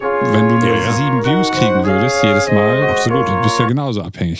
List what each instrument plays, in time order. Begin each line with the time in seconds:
0.00 tuba C#4, trombone F4, horn G#4, trumpet C#5
0.62 tuba A#3, horn A#4
1.23 tuba D#4, trombone F#4, trumpet F#5
1.53 horn C5
1.83 tuba C#4, trombone G#4, horn C#5, trumpet F5
2.45 tuba G#3, horn C5, trumpet D#5
2.80 trombone F#4
3.08 tuba A#3, trombone F4, horn A#4, trumpet C#5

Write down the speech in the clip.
Wenn du nur Ja, ja. sieben Views kriegen würdest jedes Mal, Absolut. bist du ja genauso abhängig.